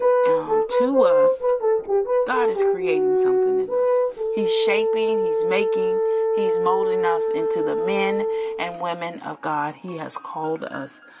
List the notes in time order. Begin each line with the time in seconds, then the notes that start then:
0.00 B4
0.47 A4
0.69 B4
0.93 C5
1.40 B4
1.60 A4
1.87 G4
2.05 B4
2.32 A4
2.55 G4
2.77 F#4
3.68 B4
4.16 A4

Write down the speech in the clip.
um, to us, God is creating something in us. He's shaping, He's making, He's molding us into the men and women of God He has called us